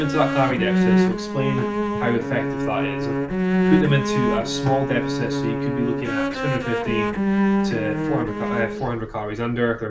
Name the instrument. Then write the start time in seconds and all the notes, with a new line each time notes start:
cello
0.00 C#4
0.57 F#3
1.11 G#3
2.19 C#3
3.29 F#3
3.86 G#3
4.42 C#3
6.05 C#4
6.34 C4
6.61 A#3
6.85 G#3
7.16 G3
7.71 D#3
8.25 G#3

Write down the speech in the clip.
into that calorie deficit. So explain how effective that is. Put them into a small deficit. So you could be looking at 250 to 400, uh, 400 calories under their